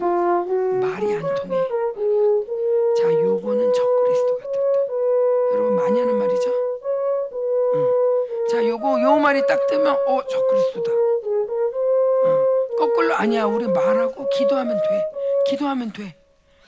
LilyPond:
\new Staff \with { instrumentName = "horn" } { \time 4/4 \tempo 4 = 123 f'4 fis'4 gis'8 cis''8 c''8 ais'8 | gis'4 ais'2 b'4~ | b'4 cis''4 b'2~ | b'2 cis''4 b'4~ |
b'4 ais'4 dis''4 cis''4~ | cis''4 c''4 ais'4 gis'8 ais'8 | c''2 ais'4 gis'8 ais'8 | c''4 cis''4 dis''4 cis''4 | }